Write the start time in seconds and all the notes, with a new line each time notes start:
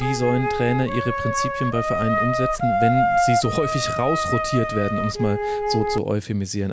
0.00 G#4
0.86 C#5
1.71 D#5
2.59 F5
3.42 D#5
5.14 G#4